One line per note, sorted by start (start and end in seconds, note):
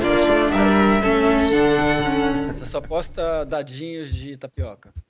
0.00 0.27 A#3
0.00 1.02 D4
0.00 0.50 F4
0.00 0.51 D5
0.28 0.52 A3
0.51 1.02 G3
0.51 1.01 A#4
0.51 1.51 E5
1.01 1.51 A3
1.01 1.51 C#4
1.01 2.51 A4
1.51 2.51 D3
1.51 2.01 D4
1.51 2.51 F#5
2.04 2.54 C#4